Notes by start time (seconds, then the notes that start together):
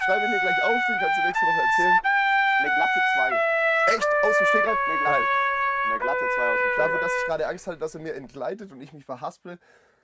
0.00 F#5
0.98 G5
1.34 A5
2.03 G5
2.65 F#5
3.30 E5
4.00 D5
4.66 C#5
6.00 B4